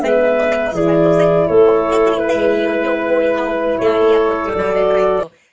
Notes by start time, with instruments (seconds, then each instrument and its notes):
0.00 tuba G#3, horn B3, clarinet B4, flute E5
0.72 tuba E3, horn E4, clarinet G#4, flute D5
1.47 tuba A3, clarinet A4, flute C#5
2.17 clarinet B4, flute B4
2.33 tuba G#3
3.78 tuba A3, clarinet A4, flute C#5
4.53 tuba F#3, horn F#4, flute D5